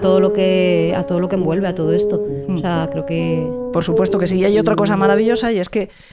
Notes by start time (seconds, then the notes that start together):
0.00 G#3
0.88 C#4
1.38 F#3
1.82 G#3
2.27 C#3
2.73 C#4
3.17 B3
3.88 A3
4.06 G3
4.30 F#3
4.53 E3
4.98 A3